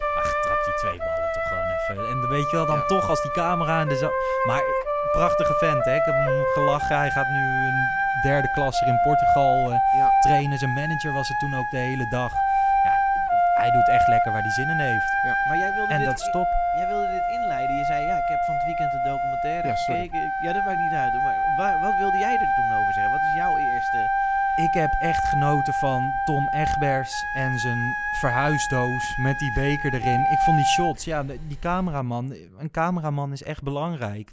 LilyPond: \new Staff \with { instrumentName = "flute" } { \time 4/4 \tempo 4 = 62 d''4 e''4 d''2 | c''4 d''4 e''8 c''8 g''4~ | g''4 f''4 g''8. gis''4~ gis''16~ | gis''8. g''4 f''4 g''4~ g''16~ |
g''8. f''2.~ f''16~ | f''8. g''2.~ g''16~ | g''1 | gis''2. g''4 | }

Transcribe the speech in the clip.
Ach, trap die twee ballen toch gewoon even. En dan weet je wel, dan Ja. toch als die camera in de Maar prachtige vent, hè. Ik heb hem gelachen. Hij gaat nu een derde klasser in Portugal eh, Ja. trainen. Zijn manager was het toen ook de hele dag. Ja, hij doet echt lekker waar hij zin in heeft. maar jij wilde, En dit, dat is top. jij wilde dit inleiden. Je zei, ja, ik heb van het weekend de documentaire Ja, sorry. gekeken. Ja, dat maakt niet uit. Maar waar, wat wilde jij er toen over zeggen? Wat is jouw eerste... Ik heb echt genoten van Tom Egbers en zijn verhuisdoos met die beker erin. Ik vond die shots, ja, die cameraman, een cameraman is echt belangrijk.